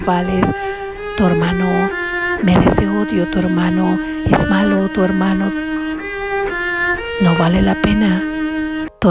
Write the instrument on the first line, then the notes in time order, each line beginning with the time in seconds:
cello
0.02 G4
0.96 G#4
1.46 G4
1.90 F4
2.42 D#4
4.33 D4
4.78 D#4
5.99 G4
6.49 F4
6.97 A#4
7.43 D#4